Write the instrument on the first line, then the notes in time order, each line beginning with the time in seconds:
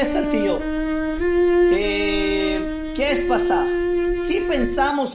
viola
0.00 D4
0.59 D#4
1.19 F4
1.81 D#4
3.08 F4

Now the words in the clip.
es salteó? Eh, ¿Qué es pasar? Si pensamos